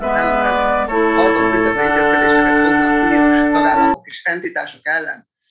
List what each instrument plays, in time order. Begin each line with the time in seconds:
0.00 bassoon G#3, clarinet B3, oboe B4, flute E5
0.43 flute D5
0.87 bassoon A3, clarinet E4, oboe A4, flute C#5
1.36 bassoon A2
1.73 bassoon D3, clarinet D4, flute F#5
3.08 bassoon D4
3.51 flute A5
3.72 bassoon C#4, clarinet E4